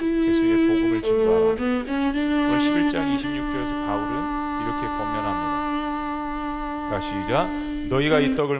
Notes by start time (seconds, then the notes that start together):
0.00 E4
1.03 A3
1.57 B3
1.87 C#4
2.14 D4
2.94 C#4
3.22 D4
8.08 C4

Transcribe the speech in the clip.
예수님의 복음을 증거하라. 오늘 11장 26절에서 바울은 이렇게 권면합니다. 다시 시작. 너희가 이 떡을